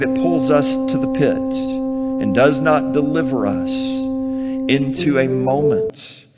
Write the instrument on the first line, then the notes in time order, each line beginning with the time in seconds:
tuba
0.00 C4
4.97 F3
5.26 G3
5.59 A3